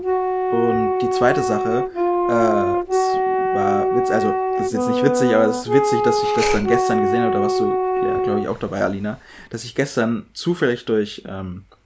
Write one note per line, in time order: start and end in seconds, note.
0.00 1.87 F#4
1.90 2.84 F4
2.84 4.70 F#4
4.70 5.64 B3
5.65 6.59 G#4
6.60 8.48 F#4